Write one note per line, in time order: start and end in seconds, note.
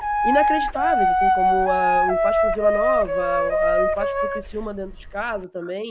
0.00 0.70 G#5
0.75 1.65 F#5
1.65 2.08 G#5
2.08 2.55 E5
2.58 3.04 D#5
3.06 3.49 C#5
3.49 3.96 D#5
3.98 4.44 C#5